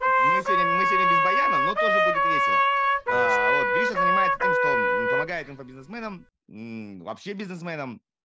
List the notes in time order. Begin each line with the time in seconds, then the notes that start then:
0.00 C5
0.45 C#5
1.75 D#5
2.14 C#5
3.06 B4
3.95 C#5
4.40 B4